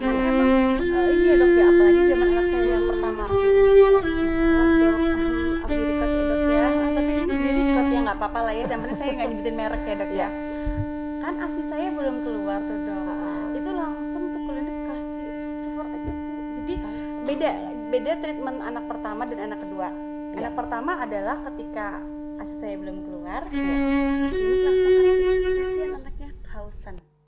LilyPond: \new Staff \with { instrumentName = "viola" } { \time 4/4 \tempo 4 = 74 c'4 f'2. | g'4 e'2 d'4~ | d'4 cis'4 d'2~ | d'1~ |
d'1~ | d'1~ | d'1~ | d'4 cis'4 fis'2 | }